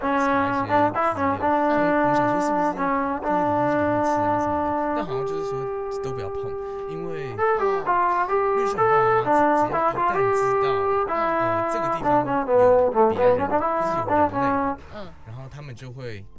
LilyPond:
\new Staff \with { instrumentName = "trombone" } { \time 4/4 \tempo 4 = 130 cis'4. d'8 e'8 cis'8 d'4~ | d'2 cis'4 d'4~ | d'2. g'4~ | g'1 |
a'8 g'8 f'4 g'4 a'4 | d'4 e'8 f'8 g'2 | e'2 d'8 cis'8 b4 | a8 b8 cis'16 d'16 e'4 d'8 cis'4 | }